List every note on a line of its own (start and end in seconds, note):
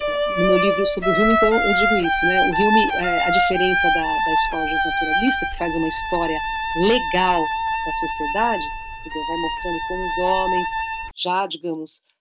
0.00 0.99 D5
1.02 1.51 E5
1.51 2.01 F5
2.03 2.52 G5
2.52 2.89 A5
2.89 3.02 G5
3.03 3.53 F5
3.53 4.02 G5
4.02 4.52 A5
4.52 5.53 G5
5.58 9.10 A5
9.10 9.57 A#5
9.57 11.08 A5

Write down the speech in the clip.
No meu livro sobre o Hume, então eu digo isso, né? O Hume, é, a diferença da, da escola justnaturalista, que faz uma história legal da sociedade, quer dizer, vai mostrando como os homens, já, digamos,